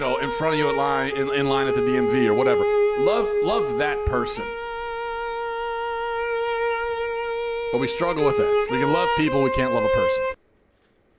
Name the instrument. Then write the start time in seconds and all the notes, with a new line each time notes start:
violin
0.00 A#4
1.09 G#4
4.35 A#4
8.18 G#4
8.68 A#4
9.25 C5